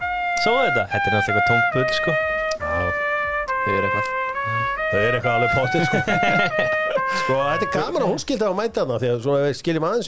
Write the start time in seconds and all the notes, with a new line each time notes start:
0.00 F5
0.90 G5
1.28 F5
1.71 D#5
2.60 D5
3.47 C5
4.34 C#5
4.76 D#5
5.23 F5
5.62 F#5
6.07 F5
6.49 D#5
6.95 C5
7.37 C#5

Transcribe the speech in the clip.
Svo þetta, þetta er náttúrulega eitthvað tómt bull sko. Já, þau eru eitthvað. Þau eru eitthvað alveg potið sko. Sko, þetta er gaman að hún skildi að mæta þarna því að svona skiljum aðeins